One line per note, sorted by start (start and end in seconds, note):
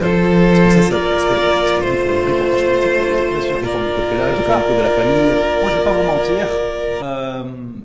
0.00 0.90 F3
0.00 7.02 F4
0.00 0.90 A4
0.00 0.91 C5
0.90 1.81 A#3
0.90 1.81 A#4
0.90 1.80 D5
1.80 3.63 A3
1.80 3.62 C5
1.80 3.63 C5
3.63 7.02 A#3
3.63 7.02 A#4
3.63 7.02 D5